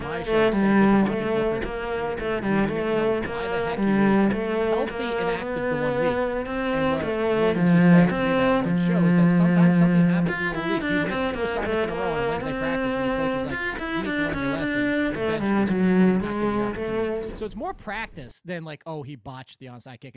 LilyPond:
\new Staff \with { instrumentName = "cello" } { \time 4/4 \tempo 4 = 111 ais8 a8 g4 a4 ais4 | a8 g8 a4 ais4 g4 | a4 ais4 b2 | c'4 a4 f4 c'4 |
f2. f'8 e'8 | d'8 c'8 ais8 a8 ais4 c'4~ | c'4 f'8 e'8 d'8 cis'8 d'4 | a8 g8 fis4 gis4 a4 | }